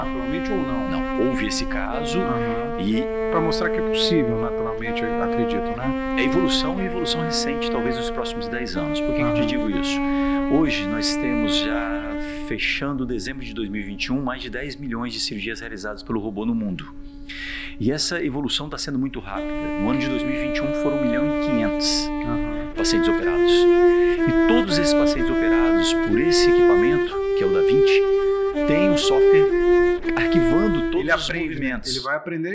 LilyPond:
\new Staff \with { instrumentName = "viola" } { \time 4/4 \tempo 4 = 62 c'2 ais4 a4~ | a4 ais4 c'4 ais4~ | ais4 d'4 cis'4 d'4~ | d'4 cis'2.~ |
cis'1 | d'2.~ d'8 e'8 | f'4 e'8 d'8 e'4 f'4 | g'4. d'8 g'8 f'8 e'4 | }